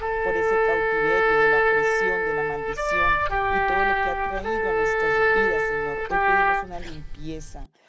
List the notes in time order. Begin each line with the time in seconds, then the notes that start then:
0.00 A4
2.76 D5
3.29 G4
4.43 A4
6.10 G4